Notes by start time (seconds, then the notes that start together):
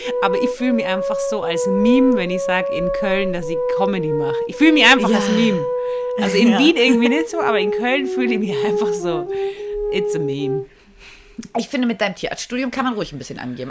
0.00 B4
0.57 C#5
1.39 B4
2.23 C#5
3.38 B4
3.94 A#4
4.50 B4
6.73 A#4
7.29 G#4
7.87 F#4
8.43 G#4
8.98 F4
9.25 G4
9.55 G#4
10.37 G4